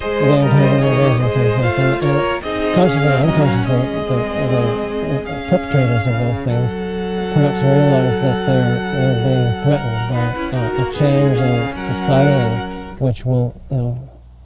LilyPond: <<
  \new Staff \with { instrumentName = "violin" } { \time 4/4 \tempo 4 = 148 dis''1 | f''4 cis''4 dis''4 f''4 | dis''8 f''16 fis''16 dis''2.~ | dis''4 f''2. |
fis''1~ | fis''1~ | fis''1 | f''4 fis''2. | }
  \new Staff \with { instrumentName = "violin" } { \time 4/4 c''4 ais'8 c''8 cis''4 c''4~ | c''4 ais'4 gis'2 | ais'4 gis'2.~ | gis'1 |
a'1~ | a'1 | ais'4 b'4 ais'4 gis'4~ | gis'4 ais'2. | }
  \new Staff \with { instrumentName = "viola" } { \time 4/4 gis'4 ais'4 gis'8 g'8 gis'4 | f'2 dis'4 cis'8 c'8 | cis'2 c'2~ | c'4 cis'2.~ |
cis'1~ | cis'1~ | cis'4 dis'8 e'8 fis'4 dis'4 | cis'1 | }
  \new Staff \with { instrumentName = "cello" } { \time 4/4 gis4 g4 dis4 gis4 | a4 ais4 c'4 cis'4 | fis4 gis2.~ | gis4 cis'2 cis4 |
fis1~ | fis1~ | fis4 b8 cis'8 dis'8 ais8 b8 gis8 | cis'8 cis8 fis2. | }
>>